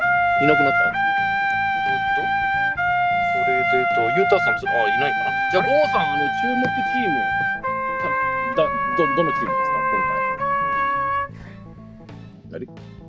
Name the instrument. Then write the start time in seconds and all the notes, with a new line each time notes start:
trumpet
0.00 F5
0.93 G5
2.76 F5
4.64 G5
7.62 C5
8.54 C#5
9.47 C5
10.38 C#5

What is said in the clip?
いなくなった？うんと、これでと、ユタさんつ、あ、いないかな。じゃあ、ゴーさん、あの注目チーム、ただどどのチームですか、今回。あれ